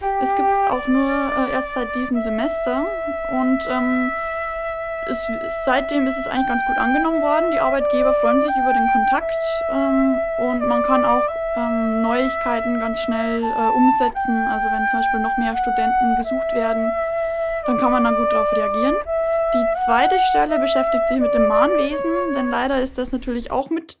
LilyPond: \new Staff \with { instrumentName = "flute" } { \time 4/4 \tempo 4 = 85 g'4 d''2 e''4~ | e''1~ | e''4 g''4 e''4 d''4 | g''4 e''2 d''4 |
e''2. a''4 | g''2 fis''4 e''4~ | e''4 d''2 e''4 | fis''4 e''4 d''4 cis''4 | }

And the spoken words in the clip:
Es gibt es auch nur äh, erst seit diesem Semester und ähm, es, seitdem ist es eigentlich ganz gut angenommen worden. Die Arbeitgeber freuen sich über den Kontakt ähm, und man kann auch ähm, Neuigkeiten ganz schnell äh, umsetzen. Also wenn zum Beispiel noch mehr Studenten gesucht werden, dann kann man da gut darauf reagieren. Die zweite Stelle beschäftigt sich mit dem Mahnwesen, denn leider ist das natürlich auch mit